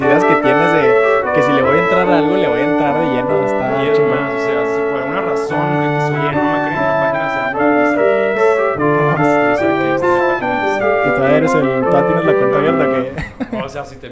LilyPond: <<
  \new Staff \with { instrumentName = "trumpet" } { \time 4/4 \tempo 4 = 147 d''8 e''8 fis''4 e''4 d''4 | e''4 fis''2. | e''1~ | e''4. fis''2 a''8~ |
a''4. g''4 f''4 e''8~ | e''4. d''4 f''4 g''8~ | g''8 a''4 g''4 f''4 e''8 | f''8 e''8 d''2 e''4 | }
  \new Staff \with { instrumentName = "horn" } { \time 4/4 a'4 d''4 cis''4 b'4 | a'2. b'4~ | b'4 a'2.~ | a'2.~ a'8 d''8~ |
d''8 e''2 d''4.~ | d''8 cis''4 a'4 d''4. | c''4. d''2 c''8~ | c''2 b'4 c''4 | }
  \new Staff \with { instrumentName = "trombone" } { \time 4/4 fis'8 g'8 a'4. g'8 fis'4 | e'4 d'2.~ | d'4 cis'2.~ | cis'4. d'4. e'8 fis'8~ |
fis'8 e'2 a'4 ais'8~ | ais'8 a'8 g'8 f'4 a'4 g'8~ | g'8 f'8 e'8 d'4 g'4. | f'8 g'8 a'4 g'2 | }
  \new Staff \with { instrumentName = "tuba" } { \time 4/4 d'2 a4 b4 | cis'4 d'2 b4 | g4 a2.~ | a4. d2 d'8~ |
d'8 cis'2 d'4 g8~ | g8 a4 d4 d'4 e'8~ | e'8 f'4 b8 g8 a8 b8 c'8~ | c'4 f4 g4 c'4 | }
>>